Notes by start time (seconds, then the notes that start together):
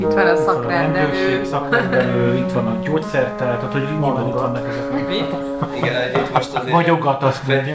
0.00 D#3
0.60 C#3
1.81 F#3
3.00 G#3
4.17 C#3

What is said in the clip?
Itt van a szakrendelő. Itt szakrendelő, itt van a gyógyszertár, tehát hogy nyilván itt vannak ezek a... Mi? Igen, itt most azért Vagyogat azt mondja.